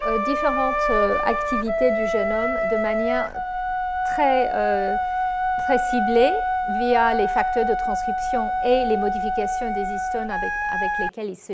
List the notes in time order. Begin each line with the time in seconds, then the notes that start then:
0.00 D5
1.66 E5
3.31 F#5
10.28 G#5